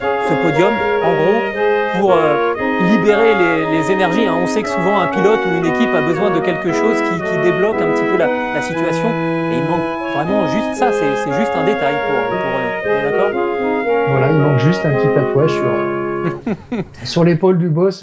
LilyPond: <<
  \new Staff \with { instrumentName = "trumpet" } { \time 4/4 \tempo 4 = 117 f''2 dis''2 | cis''4 dis''4 f''4 dis''4~ | dis''4 e''4 fis''4 dis''4 | cis''8 dis''8 e''4 dis''4 e''4 |
fis''4 gis''2.~ | gis''2 f''2 | dis''2 f''2 | dis''2 cis''2 | }
  \new Staff \with { instrumentName = "clarinet" } { \time 4/4 cis''2. c''4 | ais'4 gis'2.~ | gis'2 fis'2~ | fis'4 e'4 fis'4 e'4 |
b'2.~ b'8 cis''8 | dis''4 c''4 cis''2~ | cis''4 c''8 ais'8 gis'4 ais'4~ | ais'4 gis'8 fis'8 f'2 | }
  \new Staff \with { instrumentName = "saxophone" } { \time 4/4 gis'4 ais'2 gis'4 | f'4 dis'4 cis'4 dis'4~ | dis'4 cis'2 b4 | ais4 b4 a4 b4 |
dis'4 e'2. | dis'4 gis'2 ais'4~ | ais'4 gis'8 fis'8 f'8 dis'8 cis'4~ | cis'4 c'4 gis2 | }
  \new Staff \with { instrumentName = "tuba" } { \time 4/4 cis'8 c'8 ais8 gis8 g4 gis4 | ais4 c'4 cis'2 | c'4 cis'4 ais4 b4 | fis4 gis4 fis4 gis4 |
b4 e2 e'4 | c'4 gis4 cis'8 c'8 ais8 gis8 | fis4 gis4 cis'8 c'8 ais8 gis8 | fis4 gis4 cis2 | }
>>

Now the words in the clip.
ce podium, en gros, pour libérer les, énergies. Hein. On sait que souvent un pilote ou une équipe a besoin de quelque chose qui, débloque un petit peu la, situation. Et il manque vraiment juste ça. C'est juste un détail pour, pour Renault. On est d'accord? Voilà, il manque juste un petit tatouage sur, euh, sur l'épaule du boss.